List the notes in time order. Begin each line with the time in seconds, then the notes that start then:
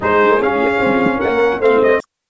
0.00 G#3 D#4 G#4 C5
0.39 C#4 F5
0.80 C4
1.17 A#3 A#4 F#5
1.59 A3 C4 C5 F5
1.82 D#5